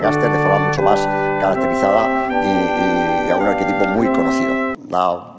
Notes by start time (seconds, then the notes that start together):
0.00 D3 F#4 A4 D5
0.76 G3 D4 G4 B4
1.54 C4 E5
2.28 B3 D4 G5
3.40 F5
3.99 C4 E5